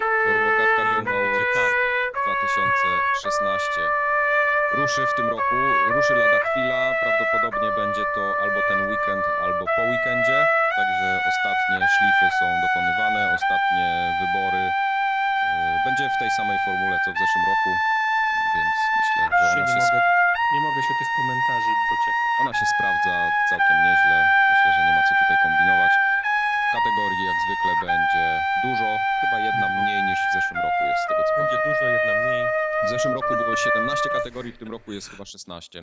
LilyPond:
\new Staff \with { instrumentName = "trumpet" } { \time 4/4 \tempo 4 = 56 a'4 b'4 cis''4 d''4~ | d''4 cis''8 d''8 e''4 d''4~ | d''4 e''4 fis''4 g''8 fis''8~ | fis''8 g''2.~ g''8 |
a''2 f''4 ais''4~ | ais''4 gis''4 g''2~ | g''8 gis''8 ais''4 g''2~ | g''8 f''8 dis''2 d''4 | }